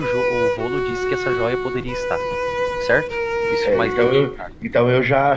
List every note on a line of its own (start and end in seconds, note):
0.00 0.58 B4
0.58 1.83 F#4
1.87 3.09 B4
3.09 3.71 A#4
3.72 4.35 F#4